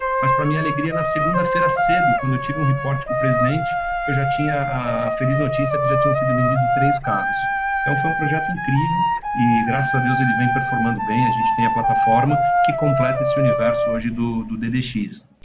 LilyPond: \new Staff \with { instrumentName = "flute" } { \time 4/4 \tempo 4 = 137 c''4 cis''4 dis''4 c''4 | f''4 cis''2 dis''4 | f''2. dis''4~ | dis''4 d''4 dis''4 f''4 |
g''2.~ g''8 gis''8 | ais''4 gis''4 g''2~ | g''4 a''2 g''4 | f''4 e''4 d''2 | }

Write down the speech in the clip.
Mas, para minha alegria, na segunda-feira cedo, quando eu tive um reporte com o presidente, eu já tinha a feliz notícia que já tinham sido vendidos três carros. Então foi um projeto incrível e graças a Deus ele vem performando bem. A gente tem a plataforma que completa esse universo hoje do, do DDX.